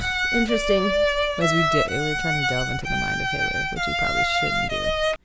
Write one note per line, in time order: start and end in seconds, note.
0.00 0.47 F#5
0.48 1.41 D5
1.41 1.87 E5
1.88 2.81 F#5
2.84 3.76 G5
3.76 4.69 F5
4.69 5.16 D#5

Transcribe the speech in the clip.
Ugh, interesting. As we did, we were trying to delve into the mind of Hitler, which we probably shouldn't do.